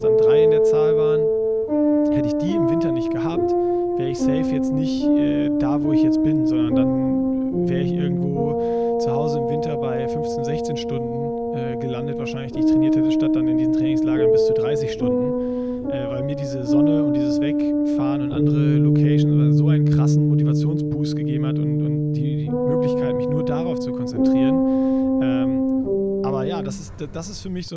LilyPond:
\new Staff \with { instrumentName = "tuba" } { \time 4/4 \tempo 4 = 72 a2 d'4 e'4 | f'4 c'4 d'4 dis'4 | c'4 f4 ais2~ | ais2. dis'4~ |
dis'4 a4 b4 cis'4 | d'2 d2~ | d2. b4~ | b4 c'2 g4 | }